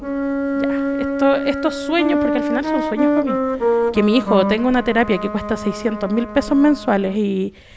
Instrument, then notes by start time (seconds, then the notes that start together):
bassoon
0.00 C#4
1.96 D4
2.62 D#4
2.95 D4
3.25 C4
3.59 A#3
3.94 G#3
4.25 G3
4.56 G#3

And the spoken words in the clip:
ya, esto, estos sueños, porque al final son sueños para mí, que mi hijo tenga una terapia que cuesta 600 mil pesos mensuales y,